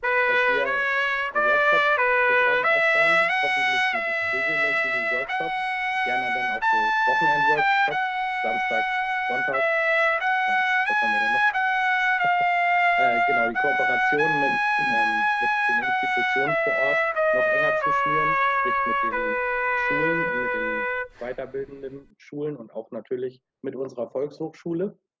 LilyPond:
\new Staff \with { instrumentName = "trumpet" } { \time 4/4 \tempo 4 = 91 b'4 cis''4 d''4 b'4 | e''4 fis''4 e''2 | fis''2 a''4. g''8 | fis''2~ fis''8 e''4 fis''8~ |
fis''8 gis''4 fis''4 f''4.~ | f''8 fis''4 gis''2~ gis''8 | fis''4 e''4 dis''4 cis''4~ | cis''4 b'2. | }